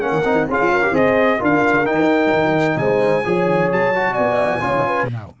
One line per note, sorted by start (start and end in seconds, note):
0.00 0.24 A#3
0.00 0.23 C#4
0.00 0.48 A#4
0.00 0.46 F#5
0.24 0.47 C4
0.24 0.47 D#4
0.48 0.91 C#4
0.48 0.82 F4
0.48 0.72 G#4
0.48 0.95 F5
0.72 0.91 A#4
0.82 0.93 G4
0.91 1.37 C4
0.91 1.38 G#4
0.91 1.38 C5
0.91 1.41 D#5
1.38 1.86 D4
1.38 1.85 F4
1.38 2.77 A#4
1.38 1.85 F5
1.85 3.23 D#4
1.85 2.32 D#4
1.85 2.77 G5
2.33 2.78 D#3
2.77 3.24 G#3
2.77 3.25 C5
2.77 3.70 G#5
3.24 3.72 F3
3.24 3.93 G#4
3.24 4.12 C#5
3.72 4.18 F#3
3.72 4.14 A5
3.94 4.60 F#4
4.12 4.62 B3
4.12 4.59 D5
4.12 5.06 G#5
4.60 5.08 C#4
4.60 5.06 F4
4.66 4.87 C#5
4.87 5.08 B4